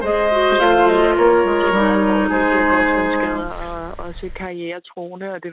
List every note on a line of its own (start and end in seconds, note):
0.00 0.59 G#3
0.00 0.30 G#4
0.00 1.14 C5
0.00 0.59 D#5
0.31 0.58 F#4
0.58 1.17 A3
0.58 1.73 F4
0.58 0.87 F5
0.87 1.15 D#5
1.16 1.44 A#3
1.16 2.29 A#4
1.16 2.30 C#5
1.44 1.71 G#3
1.71 2.29 G3
1.71 3.46 D#4
2.29 3.44 G#3
2.29 3.43 G#4
2.29 3.45 C5